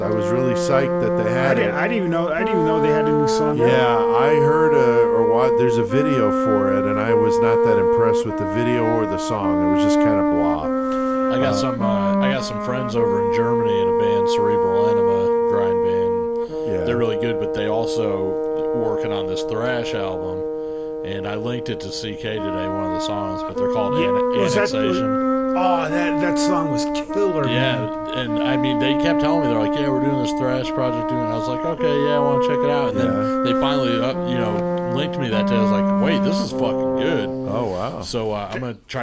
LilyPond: \new Staff \with { instrumentName = "bassoon" } { \time 4/4 \tempo 4 = 51 f2 a4 ais4~ | ais4 c'4 ais4 dis'4 | d'4 c'4 g8 gis8 ais4~ | ais2 dis2~ |
dis2. dis'4 | b4 c'4 d'4 dis'4 | d'2 dis'4 b4 | c'4 f4 g4 c4 | }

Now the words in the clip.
I was really psyched that they I had didn't, it. I didn't even know I didn't even know they had a new song. out. yeah, I heard a or what there's a video for it, and I was not that impressed with the video or the song. It was just kind of blah. I got some. Uh, I got some friends over in Germany in a band, Cerebral Enema grind band. Yeah, They're really good, but they also working on this thrash album. And I linked it to CK today, one of the songs, but they're called Yeah, Anne- was that- Annexation. Oh, that that song was killer. Yeah, man. and I mean, they kept telling me they're like, "Yeah, we're doing this thrash project." Doing. I was like, "Okay, yeah, I want to check it out." And Yeah. then they finally, uh, you know, linked me that day. I was like, "Wait, this is fucking good." Oh wow, So uh, I'm gonna try